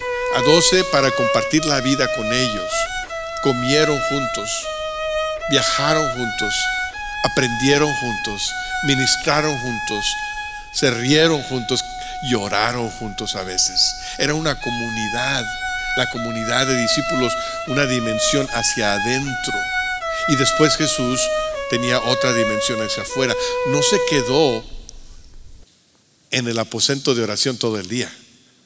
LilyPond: \new Staff \with { instrumentName = "violin" } { \time 4/4 \tempo 4 = 78 b'4 cis''4 dis''4. e''16 fis''16 | e''2 dis''4 e''4 | fis''4 gis''2 fis''4 | gis''2 fis''2~ |
fis''2. gis''4 | fis''4 e''2 dis''4 | gis''4 fis''4 e''4 dis''4 | cis''2 b'2 | }